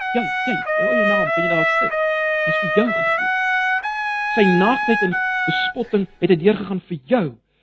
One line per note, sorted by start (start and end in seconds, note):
0.00 0.64 F#5
0.65 1.26 D#5
1.26 1.90 E5
1.90 2.86 D#5
2.86 3.17 E5
3.17 3.81 F#5
3.82 5.10 G#5
5.11 5.74 F#5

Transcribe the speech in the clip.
Jy, jy, jou eie naam, kan jy daar sit? Hy's vir jou gegees. Sy naaktheid en bespotting het hy deurgegaan vir jou.